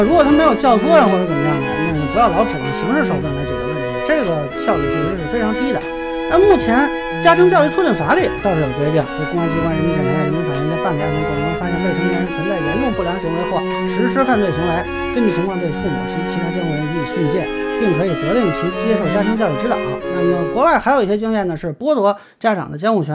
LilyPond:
<<
  \new Staff \with { instrumentName = "violin" } { \time 4/4 \tempo 4 = 93 cis''4 dis''4 e''8 gis''8 fis''4~ | fis''4 dis''2 e''4 | fis''4 gis''2.~ | gis''2 fis''8 e''8 dis''8 e''8 |
dis''4 f''4 fis''4 gis''4 | ais''2 gis''2 | fis''2. gis''4 | e''4 dis''8 e''16 fis''16 dis''4 cis''4 | }
  \new Staff \with { instrumentName = "violin" } { \time 4/4 e'4 a'4 b'4 cis''8 b'8 | ais'4 b'2 gis'4 | b'1~ | b'4 e''8 dis''8 cis''8 b'8 ais'4 |
b'2 ais'4 cis''4~ | cis''8 b'8 cis''8 ais'8 dis''4 cis''8 b'8 | ais'2 b'8 a'8 gis'4 | dis''8 cis''4 c''16 ais'16 c''4 gis'4 | }
  \new Staff \with { instrumentName = "viola" } { \time 4/4 cis'4 fis'4 e'8 dis'8 cis'4 | fis'2. e'4 | dis'4 e'2.~ | e'8 fis'8 gis'4 cis'4 fis'4~ |
fis'4 gis'4 cis'4 e'4 | fis'2. f'4 | cis'2 dis'2 | e'8 gis'8 a'8 dis'8 gis'8 fis'8 f'4 | }
  \new Staff \with { instrumentName = "cello" } { \time 4/4 a4 fis4 gis4 ais4 | gis8 fis8 b2 cis'4 | b4 e'2 e4 | e'8 dis'8 cis'8 b8 ais8 gis8 fis4 |
b4 gis4 fis4 cis'8 b8 | ais8 gis8 fis4 b4 cis'4 | fis2 b4 c'4 | cis'4 fis4 gis4 cis4 | }
>>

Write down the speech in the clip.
如果他没有教唆呀或者怎么样的，那就不要老指望刑事手段来解决问题，这个效率其实是非常低的。那目前。家庭教育促进法里倒是有规定，这公安机关、人民检察院、人民法院在办理案件过程中，发现未成年人存在严重不良行为或实施犯罪行为，根据情况对父母及其他监护人予以训诫，并可以责令其接受家庭教育指导。那么国外还有一些经验呢，是剥夺家长的监护权。